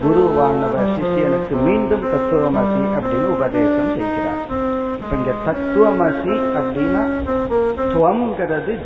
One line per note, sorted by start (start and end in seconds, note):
0.01 0.76 A3
0.76 0.99 G3
0.99 1.49 F3
1.51 2.00 C3
2.00 2.50 C4
2.52 3.00 G3
3.00 3.50 C4
3.51 3.98 D4
3.98 4.48 D#4
4.48 4.98 C4
5.00 5.50 G#3
5.50 6.25 C#4
6.26 6.74 C4
6.74 7.24 C#4
7.25 7.49 C4
7.49 7.74 A#3
7.76 8.00 C4